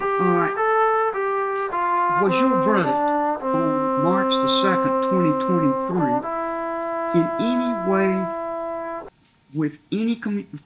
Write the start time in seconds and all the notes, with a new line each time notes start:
0.00 G4
0.56 A4
1.13 G4
1.71 F4
2.26 C4
2.83 D4
3.40 C4
5.98 D4
6.22 E4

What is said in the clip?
uh, was your verdict on March the 2nd, 2023, in any way with any commu-